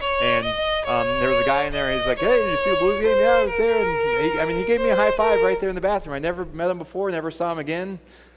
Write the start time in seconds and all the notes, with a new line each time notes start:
0.00 C#5
0.42 D#5
0.84 C#5
1.72 D#5
2.16 C#5
3.04 C5
3.46 A#4
4.76 C5
5.18 A#4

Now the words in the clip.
and um, there was a guy in there. He's like, "Hey, you see the Blues game? Yeah, I was there." And he, I mean, he gave me a high five right there in the bathroom. I never met him before, never saw him again.